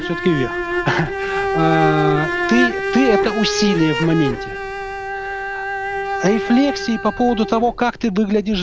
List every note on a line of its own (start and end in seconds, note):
0.00 1.06 F4
1.06 2.15 G4
2.15 2.69 F4
2.69 3.24 G4
3.26 3.77 G#4
3.77 4.04 A#4
4.05 4.32 G#4
4.33 7.61 G4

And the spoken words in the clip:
все-таки вверх. Э, ты, ты это усилие в моменте рефлексии по поводу того, как ты выглядишь